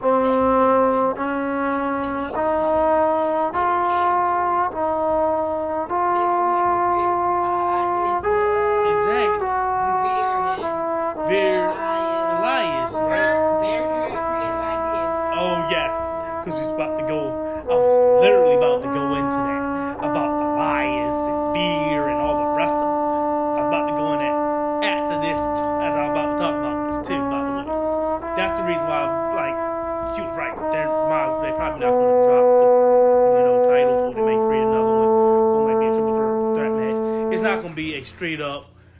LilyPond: \new Staff \with { instrumentName = "trombone" } { \time 4/4 \tempo 4 = 51 c'4 cis'4 dis'4 f'4 | dis'4 f'2 gis'4 | fis'4 e'8 dis'8 e'4 dis'4 | e'2 dis'4 b4 |
cis'4 d'2.~ | d'2. cis'8 dis'8 | e'2 dis'4 b4~ | b4 a2. | }